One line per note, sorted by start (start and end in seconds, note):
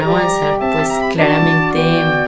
0.00 0.60 G3
0.00 1.16 G4
0.00 0.58 D5
0.00 0.57 A#5
0.58 1.17 C4
0.58 1.15 E5
0.58 0.88 A5
0.89 1.01 A#5
1.01 1.16 B5
1.16 1.74 D4
1.16 2.27 F#4
1.16 2.27 D5
1.16 1.73 A5
1.74 2.27 B3
1.74 2.27 G5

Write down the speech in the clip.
a avanzar, pues claramente